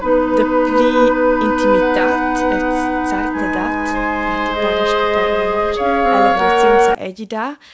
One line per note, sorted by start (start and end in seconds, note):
0.00 3.34 B3
0.00 4.55 D#4
0.00 3.93 B4
0.00 1.80 B4
1.80 3.31 F#5
3.32 5.77 G#3
3.32 4.53 G#5
3.93 5.74 C5
4.53 6.36 G#4
4.53 5.74 D#5
5.75 6.03 C#4
5.75 6.95 C#5
5.75 6.36 F5
6.03 6.33 C4
6.36 6.95 A#3
6.36 6.95 A#4
6.36 6.95 F#5